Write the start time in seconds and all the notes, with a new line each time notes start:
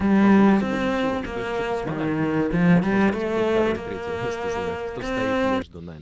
0.00 G3
0.61 C4
1.25 A#3
1.88 D#3
2.51 F3
2.82 G3
3.13 A3
3.75 A#3
5.01 C4